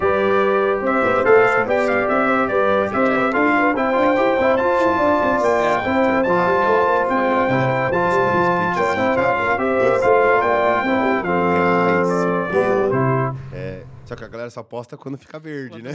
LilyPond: <<
  \new Staff \with { instrumentName = "trumpet" } { \time 4/4 \tempo 4 = 144 d''2 e''4 f''4 | g''8 f''8 e''4 d''4 e''4 | f''4 g''2 a''4~ | a''4 g''2 a''4~ |
a''4 g''2 a''4~ | a''4 g''4 f''4 e''4 | f''4 g''2 f''4~ | f''4 d''2 c''4 | }
  \new Staff \with { instrumentName = "horn" } { \time 4/4 b'2 c''2 | d''4. c''8 b'4 c''8 b'8 | a'8 b'8 c''2. | d''2 c''2~ |
c''1~ | c''4 cis''8 c''4 ais'8 c''4~ | c''4 d''4 c''8 g'8 a'4~ | a'2 g'2 | }
  \new Staff \with { instrumentName = "trombone" } { \time 4/4 g'2. a'4 | g'1 | f'4 e'8 f'8 g'8 e'8 f'4~ | f'2 e'4 f'4~ |
f'2 e'4 f'4~ | f'4. e'8 f'4 g'4 | f'2 e'4 c'4~ | c'2 b4 e'4 | }
  \new Staff \with { instrumentName = "tuba" } { \time 4/4 g2 c'8 b8 a4 | b4 c'4 g4 c'4 | d'4 c'8 d'8 e'8 c'8 f'8 e'8 | d'8 c'8 ais4 c'4 f8 g8 |
a8 ais8 c'4 c4 f8 g8 | f4 ais8 c'8 cis'4 c'8 ais8 | a4 ais4 c'4 f4~ | f2 g4 c4 | }
>>